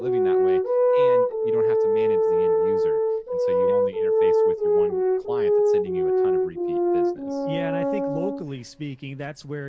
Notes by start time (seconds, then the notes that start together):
0.00 F#4
0.64 B4
1.30 A4
3.26 B4
3.92 A4
4.57 G#4
4.88 F#4
5.24 G#4
5.85 F#4
6.55 F4
7.15 C#4